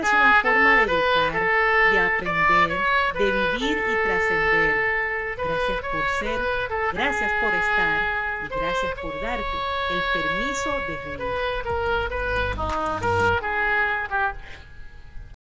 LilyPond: \new Staff \with { instrumentName = "oboe" } { \time 4/4 \tempo 4 = 134 gis'4 a'4 b'4 a'4~ | a'4 d''4 cis''4 b'4 | a'1 | b'4 cis''4 b'4 a'8 gis'8~ |
gis'2. c''4 | cis''1~ | cis''4 b'4 ais'4 b'4 | dis'4 ais'4 gis'4. g'8 | }